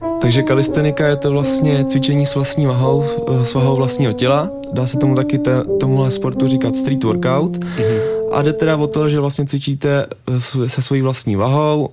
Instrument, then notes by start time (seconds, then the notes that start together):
tuba
0.01 E4
0.33 D#4
0.69 C#4
1.41 C4
2.10 C#4
2.83 A#3
3.55 B3
4.24 C#4
4.93 D4
5.66 G3
6.35 C4
7.05 F3
7.76 A3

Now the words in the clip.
Takže kalistenika je to vlastně cvičení s vlastní vahou, eh, s vahou vlastního těla. Dá se tomu taky te, tomuhle sportu říkat street workout. Mm-hmm. A jde teda o to, že vlastně cvičíte eh, se svojí vlastní vahou.